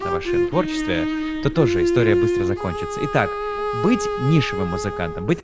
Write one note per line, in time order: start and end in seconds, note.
0.00 0.24 G4
0.25 0.51 F4
0.51 1.54 D#4
1.54 2.56 F4
2.56 5.38 G#4